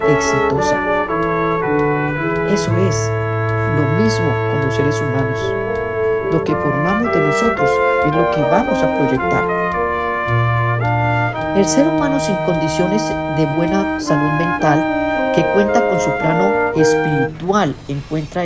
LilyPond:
<<
  \new Staff \with { instrumentName = "trumpet" } { \time 4/4 \tempo 4 = 111 e''4 d''4 cis''4 b'4~ | b'4 cis''2.~ | cis''1 | d''4 e''4 f''4 g''4~ |
g''4 f''8 dis''8 d''2 | f''4 g''2.~ | g''2 gis''4 g''4~ | g''4 f''2 g''4 | }
  \new Staff \with { instrumentName = "horn" } { \time 4/4 a'4. gis'8 a'2 | gis'4 a'2.~ | a'1~ | a'4 ais'4 c''4 d''4 |
c''8 ais'8 a'4 ais'2~ | ais'1~ | ais'1 | c''2 ais'2 | }
  \new Staff \with { instrumentName = "trombone" } { \time 4/4 cis'4 d'4 e'4 fis'4 | e'1~ | e'1 | f'4 g'4 f'4. dis'16 d'16 |
dis'4 f'2. | d'4 dis'2.~ | dis'2 f'4 dis'4~ | dis'2 d'4 ais4 | }
  \new Staff \with { instrumentName = "tuba" } { \time 4/4 a8 gis8 fis4 e4 d4 | e4 a,2.~ | a,2 g8 ais8 a8 g8 | f4 g4 a4 ais4 |
c'4 f4 ais4 ais,4~ | ais,4 dis2.~ | dis4 dis'4 d'4 dis'8 d'8 | c'8 ais8 gis4 ais4 dis4 | }
>>